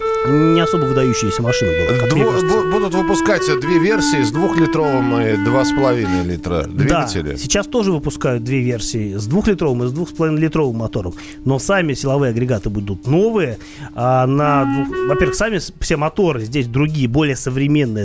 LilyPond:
\new Staff \with { instrumentName = "clarinet" } { \time 4/4 \tempo 4 = 125 a'2. b'4~ | b'8 fis'4. e'4 fis'8 e'8 | d'4 e'4 cis'4 d'4~ | d'8 cis'8 d'2.~ |
d'1~ | d'1~ | d'1~ | d'2 cis'4 fis'4 | }